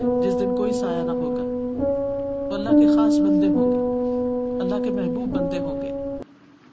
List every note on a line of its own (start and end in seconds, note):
0.00 1.76 B3
1.78 2.66 C#4
2.68 3.53 D4
3.53 5.30 B3
5.31 6.19 C#4